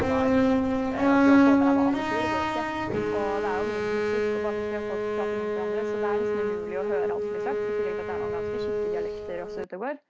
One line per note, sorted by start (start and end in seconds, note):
0.00 0.96 C4
0.96 1.93 C#4
1.93 2.89 D#4
2.93 9.64 G#3